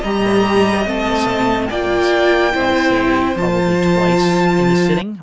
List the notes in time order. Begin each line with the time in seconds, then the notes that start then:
0.00 G3 G4 D#5 A#5
0.85 A3 C4 A5
1.69 A#3 F4 D5 G5
2.52 C4 E4 C5
3.35 F3 F4 A5